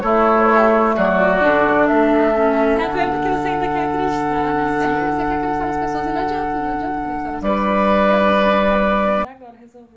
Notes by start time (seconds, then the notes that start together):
0.00 A3 E4 C#5
0.96 F#3 F#4 D5
1.40 D3 D4
1.87 A3 A4 E5
2.34 C#4
2.80 D3 D4 F#5
7.41 G3 B4 D5